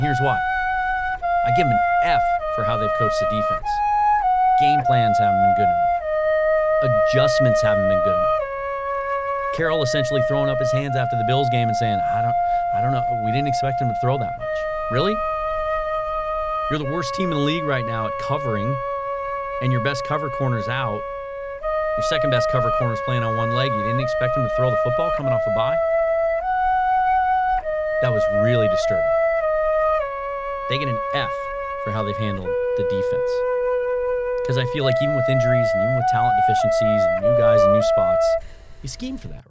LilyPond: \new Staff \with { instrumentName = "flute" } { \time 4/4 \tempo 4 = 50 fis''4 f''4 dis''4 gis''8 fis''8 | f''4 dis''2 cis''4 | dis''4 f''2. | dis''2 cis''2~ |
cis''2 dis''4 cis''4 | dis''4 e''4 fis''4 dis''4 | e''8 dis''8 cis''2 b'4~ | b'4 e''4 fis''8 e''8 d''8 e''8 | }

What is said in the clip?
here's why. I give him an F for how they've coached the defense. Game plans haven't been good enough. Adjustments haven't been good enough. Carroll essentially throwing up his hands after the Bills game and saying, "I don't I don't know, we didn't expect him to throw that much." Really? You're the worst team in the league right now at covering and your best cover corner's out. Your second best cover corner's playing on one leg. You didn't expect him to throw the football coming off a bye? That was really disturbing. They get an F for how they've handled the defense. Because I feel like even with injuries and even with talent deficiencies and new guys and new spots, you scheme for that,